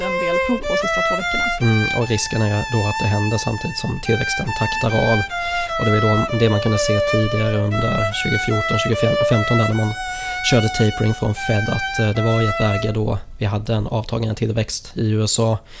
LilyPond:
\new Staff \with { instrumentName = "violin" } { \time 4/4 \tempo 4 = 148 c''4. d''8 e''4 f''4 | g''4 a''2.~ | a''2 g''4 a''4 | g''4 f''4 e''4. d''8~ |
d''2. e''4 | fis''4 e''4 d''4 e''4 | fis''1 | g''2 e''2 | }